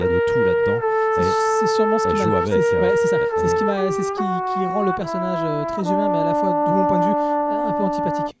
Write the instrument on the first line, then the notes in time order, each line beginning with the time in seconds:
trombone
0.00 A#4
0.81 A4
2.50 A#4
3.31 A4
3.76 G4
4.17 F#4
5.01 E4
5.83 D4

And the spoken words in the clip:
y a de tout là-dedans. C'est Elle- c'est sûrement ce qui joue avec, c'est- hein. ouais, ça. C'est ce qui m'a, c'est ce qui, qui rend le personnage euh, très humain, mais à la fois, de mon point de vue, euh, un peu antipathique.